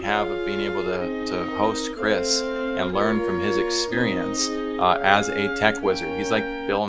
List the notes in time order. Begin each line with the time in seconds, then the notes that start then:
0.00 C#4 F4 G#4 F5
0.99 C4 D#4 D#5
1.48 A#4
1.94 A3 C4 C5 F5
2.92 A#3 F4 A#4 C#5
3.87 C4 D#4 D#5
4.36 G#4
4.83 C#4 F5
5.81 A#3 A#4 G5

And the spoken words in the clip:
have of being able to to host Chris and learn from his experience uh, as a tech wizard. He's like Bill